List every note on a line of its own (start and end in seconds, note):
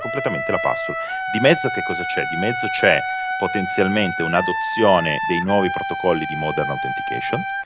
0.00 1.07 E5
1.07 4.34 F#5
4.34 5.43 A5
5.47 7.64 G5